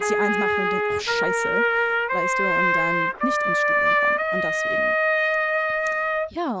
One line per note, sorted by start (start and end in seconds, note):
0.00 1.03 G#4
1.07 2.08 A#4
2.08 3.13 C5
3.20 4.18 D5
4.18 6.28 D#5